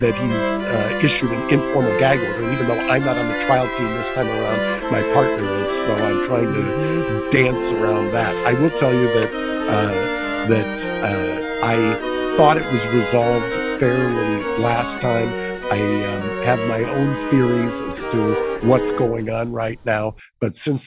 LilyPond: <<
  \new Staff \with { instrumentName = "violin" } { \time 4/4 \tempo 4 = 100 d''8 c''8 d''4 c''2 | g''4 f''4 e''4 d''4 | c''4 d''4. g'4.~ | g'8 c''2 d''4 dis''8~ |
dis''8 f''4 g''4. f''4 | dis''4 f''4 fis''4 gis''4 | fis''2 dis''4 cis''4 | b'2 ais'4 gis'4 | }
  \new Staff \with { instrumentName = "viola" } { \time 4/4 c''4 b'4 g'4 a'8 b'8 | c''4. b'8 c''4 b'4 | a'4 g'4 f'8 e'4.~ | e'8 f'4 a'4 ais'4. |
a'8 ais'2. gis'8 | fis'4 b'4 ais'4 gis'4 | cis''4 b'8 ais'8 b'4 ais'4 | gis'2 g'4 dis'4 | }
  \new Staff \with { instrumentName = "cello" } { \time 4/4 g'8 e'8 f'4 e'4 f'4 | e'4 f'4 g'4. f'8 | e'4 d'8 e'8 d'8 c'4.~ | c'4. f'2 dis'8~ |
dis'8 d'4 dis'2 d'8 | dis'4 gis'4 cis'8 dis'8 f'8 dis'8 | cis'4 fis'2~ fis'8 e'8 | dis'4 e'8 cis'8 ais8 b16 cis'16 b4 | }
  \new Staff \with { instrumentName = "bassoon" } { \time 4/4 g2 c4 f4 | c'4 d'4 e'8 f'8 g'8 g8 | a4 b8 c'2~ c'8~ | c'8 a4 f4 ais4 c'8~ |
c'8 ais8 gis8 g8 f8 dis4 ais8 | b8 ais8 gis4 ais8 c'8 cis'8 b8 | ais8 gis8 fis4 b4 fis4 | gis4 cis4 dis4 gis,4 | }
>>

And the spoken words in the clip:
that he's uh, issued an informal gag order. And even though I'm not on the trial team this time around, my partner is. So I'm trying to mm-hmm. dance around that. I will tell you that uh, that uh, I thought it was resolved fairly last time. I um, have my own theories as to what's going on right now, but since